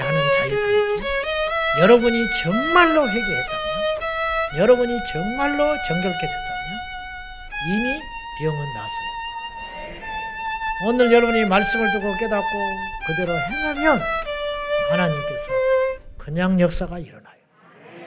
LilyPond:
\new Staff \with { instrumentName = "violin" } { \time 4/4 \tempo 4 = 120 cis''4 gis'4 cis''8 dis''8 e''4 | fis''4 e''4 fis''4 dis''4 | e''4 fis''2.~ | fis''2. gis''4 |
ais''1 | a''2 f''4 g''4 | a''2 g''8 f''8 g''8 f''8 | e''8 d''2~ d''8 c''4 | }